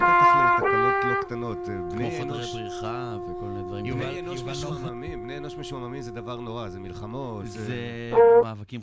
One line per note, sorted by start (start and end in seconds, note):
0.00 0.61 F4
0.64 1.23 G4
1.23 8.11 F4
8.12 8.43 A#3